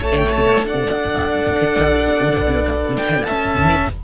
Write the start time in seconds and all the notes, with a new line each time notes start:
0.00 A3 A4 C#5 A5
0.16 G5
0.30 A5
0.64 D4 D5 F#5
2.97 G5
3.24 C#4 E5 A5